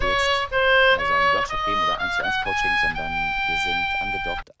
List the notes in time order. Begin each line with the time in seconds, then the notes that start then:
0.00 C#5
0.51 C5
0.98 C#5
1.49 D#5
1.98 F5
2.23 F#5
2.45 G#5
2.94 G5